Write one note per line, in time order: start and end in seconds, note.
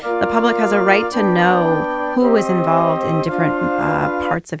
0.00 1.11 A#3
0.00 1.10 F4
0.00 2.18 D5
0.00 1.11 F5
1.10 2.18 B3
1.10 2.19 D4
1.10 2.20 G5
2.18 3.27 C4
2.18 3.25 G4
2.18 3.83 C5
2.18 3.26 D#5
3.25 4.37 D4
3.25 4.35 F4
3.25 4.35 F5
3.83 4.37 B4